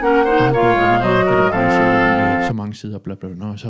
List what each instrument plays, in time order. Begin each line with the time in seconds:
0.00 bassoon A#3, clarinet C#4, oboe A#4, flute F#5
0.24 clarinet D#4, oboe C5
0.53 clarinet F4, oboe C#5, flute F5
0.75 bassoon G#3
0.99 bassoon F#3, clarinet F#4, oboe C5, flute D#5
1.26 oboe A#4
1.51 bassoon F3, clarinet C4, oboe A4, flute F5